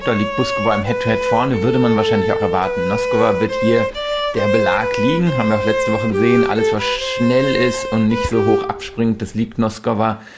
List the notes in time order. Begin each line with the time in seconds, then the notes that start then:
0.00 C#5
0.84 B4
1.52 A4
2.61 B4
3.48 C5
3.94 D5
4.35 C5
4.78 B4
5.26 C5
6.11 G4
6.55 A4
6.77 B4
6.98 C5
8.09 B4
8.33 G4